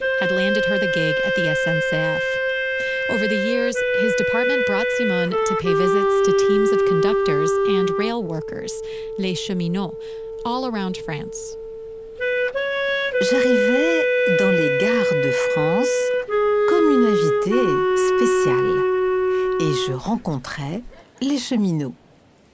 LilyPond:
\new Staff \with { instrumentName = "clarinet" } { \time 4/4 \tempo 4 = 96 c''1~ | c''2 b'2~ | b'8 a'8 g'2.~ | g'4 a'2.~ |
a'2.~ a'8 b'8 | cis''4 b'2.~ | b'2 gis'2 | fis'1 | }